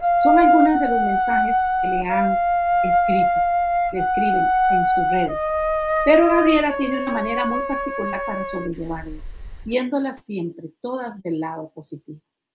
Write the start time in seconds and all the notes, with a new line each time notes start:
0.00 F5
0.68 F#5
2.08 F5
3.93 F#5
5.27 D#5
6.67 C#5